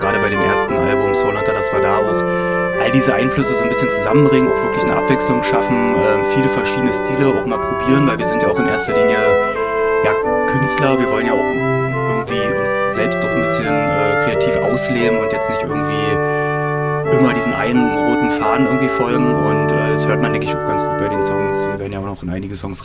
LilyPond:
<<
  \new Staff \with { instrumentName = "trumpet" } { \time 4/4 \tempo 4 = 88 d''4 e''2 d''4~ | d''4 e''4 c''2 | b'2. cis''4 | d''8 fis''8 e''4 c''4 d''4 |
e''2 d''4 e''4 | f''4 e''2 d''4~ | d''4 e''4 fis''4 e''4 | d''2 a'4 b'4 | }
  \new Staff \with { instrumentName = "horn" } { \time 4/4 ais'8 a'8 g'4 c''2~ | c''4 b'4 a'2 | g'1 | a'4 b'4 a'4. g'8~ |
g'4. a'8 b'4 cis''4 | d''2 cis''4 a'4~ | a'2.~ a'8 g'8 | fis'2. g'4 | }
  \new Staff \with { instrumentName = "trombone" } { \time 4/4 g'8 f'8 e'4 a'2 | g'4 e'2 d'4~ | d'2. e'4 | d'8 cis'8 b4 e'4 d'4 |
c'8 d'8 e'8 f'8 g'2 | a'4 ais'8 g'8 e'8 a'8 fis'4~ | fis'4 cis'4 d'4 cis'4 | a2 d'2 | }
  \new Staff \with { instrumentName = "tuba" } { \time 4/4 g4 c'8 b8 a8 g8 f4 | g4 gis4 a8 g8 fis4 | g2 fis4. e8 | fis4 gis4 a4 b4 |
c'4 c4 g4 f8 e8 | d4 g4 a4 d4~ | d4 a4 d'4 a4 | d2. g4 | }
>>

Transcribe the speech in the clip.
gerade bei dem ersten Album Soul Hunter, dass wir da auch all diese Einflüsse so ein bisschen zusammenbringen, auch wirklich eine Abwechslung schaffen, ähm, viele verschiedene Stile auch mal probieren, weil wir sind ja auch in erster Linie ja Künstler, wir wollen ja auch irgendwie uns selbst auch ein bisschen äh, kreativ ausleben und jetzt nicht irgendwie immer diesen einen roten Faden irgendwie folgen. Und äh, das hört man, denke ich, auch ganz gut bei den Songs. Wir werden ja auch noch in einige Songs